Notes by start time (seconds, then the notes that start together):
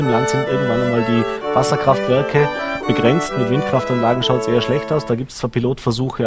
0.00 A3 A4 D5 F#5
0.46 G3 B4 E5
0.93 A3 A4 C#5
1.16 G4
1.40 D3 F#4 A4 D5
1.85 G3 G4 B4
2.12 A3 C5
2.31 B3 D4 D5 G5
2.56 C#4 E4
2.82 D4 F#4 A4 F#5
3.04 E5
3.28 G3 G4 B4
3.52 F#4 D5
3.74 G#3 E4 E5
4.20 A3 A4
4.27 C#5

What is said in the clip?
im Land sind irgendwann einmal die Wasserkraftwerke begrenzt. Mit Windkraftanlagen schaut es eher schlecht aus. Da gibt es zwar Pilotversuche,